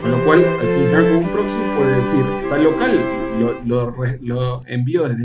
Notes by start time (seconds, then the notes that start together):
0.00 E3 G4 C5
0.60 F3 F4 A4
0.90 E4
1.22 G3 D4 G4 B4
2.39 C3 E4 C5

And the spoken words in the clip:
Con lo cual, al funcionar como un proxy, puede decir, está local, lo, envío desde